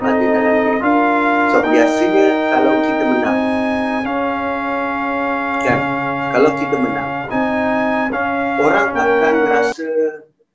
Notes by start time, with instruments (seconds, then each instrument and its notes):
0.00 tuba C4, trombone D#4, horn A4, trumpet D#5
0.80 tuba D4, trombone F4, horn A#4, trumpet F5
1.62 tuba D#4, trombone D#4, trumpet G5
3.24 tuba C4, horn G#4, trumpet G#5
4.04 trombone C#4, tuba C#4, trumpet F5
5.68 tuba C#3
7.29 tuba C4, trombone D#4, trumpet G#5
8.11 tuba C#4, trombone C#4, trumpet F5
8.93 tuba A#3, horn A#4, trumpet G5
9.33 trumpet F#5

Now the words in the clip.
ada dalam dirimu. So biasanya kalau kita menang. Kan? Kalau kita menang. Orang akan rasa